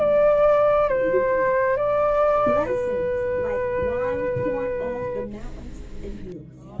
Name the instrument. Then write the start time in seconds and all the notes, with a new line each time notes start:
flute
0.00 D5
0.89 C5
1.76 D5
2.65 B4